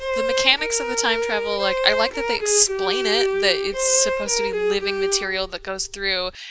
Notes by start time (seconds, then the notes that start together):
0.00 C5
0.56 A#4
1.58 C5
2.13 A#4
2.40 G#4
2.67 G4
3.72 C5
4.26 A#4
4.53 G#4
4.80 G4